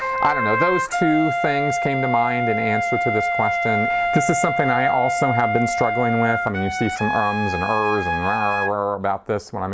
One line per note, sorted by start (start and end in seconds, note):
0.00 0.87 C5
0.91 6.53 F5
6.53 6.97 F#5
6.97 8.71 G#5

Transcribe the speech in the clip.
I don't know, those two things came to mind in answer to this question. This is something I also have been struggling with. I mean, you see some ums and ers and rah, rah, about this when I'm